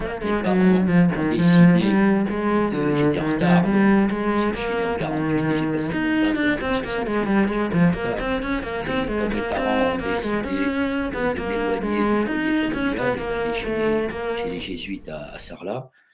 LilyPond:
\new Staff \with { instrumentName = "cello" } { \time 4/4 \tempo 4 = 132 ais8 gis8 fis4 f8 dis8 f4 | g4 gis4 d4 dis8 f8 | g4 gis4 ais4 dis4~ | dis4 dis'4 d'8 c'8 ais8 gis8 |
g8 gis8 f8 ais8 c'8 cis'8 ais8 c'8 | gis8 ais8 c'4 ais8 gis8 cis'4~ | cis'8 b8 ais4 gis4 dis'4 | cis'8 b8 ais4 a4 ais4 | }